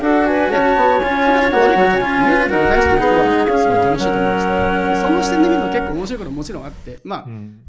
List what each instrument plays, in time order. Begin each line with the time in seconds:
0.00 bassoon D4, cello F#4, clarinet A4, flute F#5
0.26 clarinet B4, flute G#5
0.51 bassoon C#4, clarinet C#5, flute A5
0.75 bassoon B3
0.98 bassoon C#4, cello F4, flute G#5
1.50 bassoon A#3, cello F#4, flute F#5
1.75 bassoon F#3
1.95 bassoon C#4, cello F4, flute G#5
2.26 clarinet B4
2.49 bassoon D#4, cello F#4, clarinet A#4, flute F#5
2.75 bassoon A#3
2.97 bassoon B3, cello D#4, clarinet G#4
3.24 bassoon G#3
3.46 bassoon C#4, cello C#4, flute F5
3.75 bassoon C#3
3.98 bassoon F#3, clarinet A#4, flute F#5